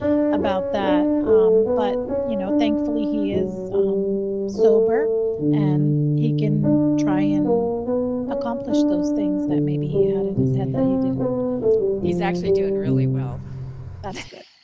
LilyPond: \new Staff \with { instrumentName = "tuba" } { \time 4/4 \tempo 4 = 145 d'4 cis'4 d'4 a4 | b4 cis'4 d'2 | fis4 g2 a4~ | a4 d2. |
d'2 ais4 b4 | cis'4 d'2 d4 | g4 c4 c'4 b4 | a8 g8 f4 g4 c4 | }